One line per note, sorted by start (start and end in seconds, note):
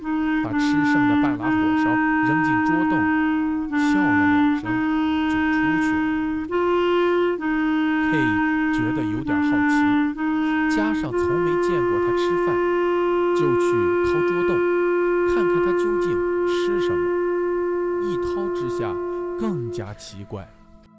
0.00 0.46 D#4
0.49 1.38 D4
1.38 3.68 D#4
3.68 4.61 D4
4.62 6.46 D#4
6.48 7.38 F4
7.38 9.22 D#4
9.23 10.14 D4
10.14 11.06 D#4
11.08 19.85 F4